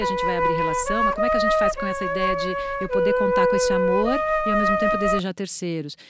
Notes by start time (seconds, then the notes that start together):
0.00 B4
0.85 C#5
1.15 D#5
1.75 C#5
2.89 B4
4.04 D#5